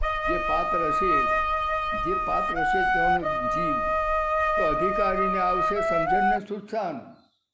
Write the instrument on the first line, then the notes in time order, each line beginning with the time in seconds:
flute
0.01 D#5
2.55 F#5
3.21 D#5
5.75 E5
6.06 F#5